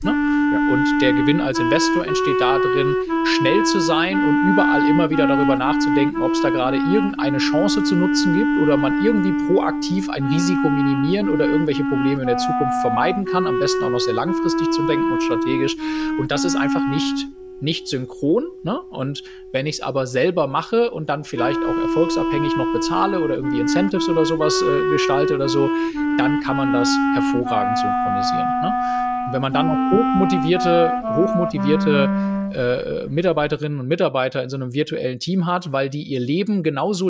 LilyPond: \new Staff \with { instrumentName = "clarinet" } { \time 4/4 \tempo 4 = 59 d'4. e'8 fis'4 e'4 | d'4 cis'8 d'8 e'8 cis'8 d'4~ | d'2 cis'4 d'8 cis'8 | b4 fis'4 e'4. dis'8 |
cis'4 fis'2.~ | fis'4 e'2 d'8 e'8 | fis'4 e'8 d'8 cis'4 b4~ | b4 c'4 b8 a8 g4 | }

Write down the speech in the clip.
Ne? Ja. Und der Gewinn als Investor entsteht da drin, schnell zu sein und überall immer wieder darüber nachzudenken, ob es da gerade irgendeine Chance zu nutzen gibt oder man irgendwie proaktiv ein Risiko minimieren oder irgendwelche Probleme in der Zukunft vermeiden kann, am besten auch noch sehr langfristig zu denken und strategisch. Und das ist einfach nicht nicht synchron. Ne? Und wenn ich es aber selber mache und dann vielleicht auch erfolgsabhängig noch bezahle oder irgendwie Incentives oder sowas äh, gestalte oder so, dann kann man das hervorragend synchronisieren. Ne? Und wenn man dann hochmotivierte, hochmotivierte äh, Mitarbeiterinnen und Mitarbeiter in so einem virtuellen Team hat, weil die ihr Leben genauso